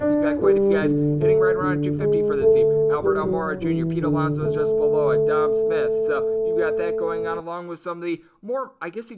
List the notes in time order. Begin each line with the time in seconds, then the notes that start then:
0.00 D4
0.41 G3
0.81 D3
1.20 A3
1.60 D3
1.98 G#3
2.40 A3
3.02 G3
3.23 F#3
3.61 E3
4.00 D3
4.43 A3